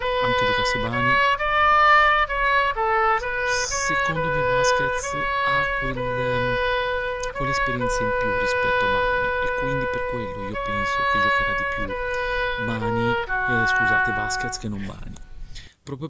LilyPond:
\new Staff \with { instrumentName = "oboe" } { \time 4/4 \tempo 4 = 131 b'2 cis''4 d''4~ | d''4 cis''4 a'4 b'4 | cis''4 b'2 cis''4~ | cis''4 b'2. |
cis''4 b'2.~ | b'2. cis''4~ | cis''2 b'2 | ais'4 fis'2. | }